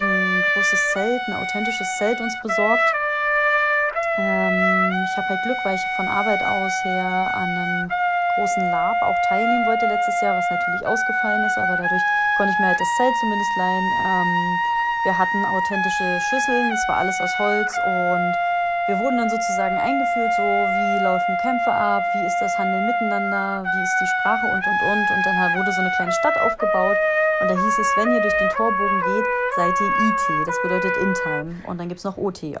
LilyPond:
\new Staff \with { instrumentName = "trumpet" } { \time 4/4 \tempo 4 = 61 d''4 fis''4. e''8 d''4 | e''4 fis''2. | f''2. fis''4 | gis''4 ais''2. |
gis''4 fis''4 f''2~ | f''1 | fis''4 gis''4 fis''8 e''8 dis''4 | cis''8 dis''8 cis''8 b'8 cis''4 b'4 | }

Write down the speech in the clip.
ein großes Zelt, ein authentisches Zelt uns besorgt. Ähm, ich habe halt Glück, weil ich von Arbeit aus her an einem großen Lab auch teilnehmen wollte letztes Jahr, was natürlich ausgefallen ist, aber dadurch konnte ich mir halt das Zelt zumindest leihen. Ähm, wir hatten authentische Schüsseln, es war alles aus Holz und wir wurden dann sozusagen eingeführt, so wie laufen Kämpfe ab, wie ist das Handeln miteinander, wie ist die Sprache und und und. Und dann wurde so eine kleine Stadt aufgebaut und da hieß es, wenn ihr durch den Torbogen geht, seid ihr IT, das bedeutet In Time. Und dann gibt es noch OT,